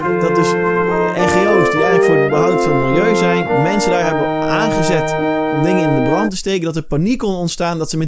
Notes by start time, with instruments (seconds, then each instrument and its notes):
0.00 tuba F3, trombone F4, horn A4, trumpet C5
0.90 trombone D#4
1.15 tuba A#3, trombone D4, horn F4, trumpet D5
1.46 tuba A3, trombone C4
1.74 tuba G3, trombone A#3, horn G4
2.02 trumpet D#5
2.29 tuba A3, trombone C4, horn F4, trumpet F5
2.90 tuba F3, horn A4
3.45 tuba A#3, trombone D4, horn A#4
4.01 tuba D#3, trombone D#4, trumpet G5
5.18 tuba D#4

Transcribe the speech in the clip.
dat dus eh, NGO's die eigenlijk voor het behoud van het milieu zijn, mensen daar hebben aangezet om dingen in de brand te steken, dat er paniek kon ontstaan, dat ze met